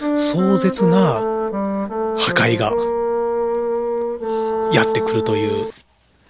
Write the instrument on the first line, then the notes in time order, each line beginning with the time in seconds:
bassoon
0.00 D4
0.36 C4
0.77 A#3
1.13 A3
1.51 G3
1.88 A3
2.25 F3
2.68 A#3
4.19 A3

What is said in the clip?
壮絶な破壊がやってくるという。まあ、